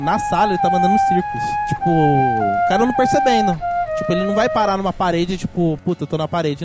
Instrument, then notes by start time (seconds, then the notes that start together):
flute
0.00 G#5
0.58 G5
1.17 G#5
1.80 G5
2.40 F5
2.70 G5
2.84 G#5
2.95 G5
3.60 F5
3.85 D#5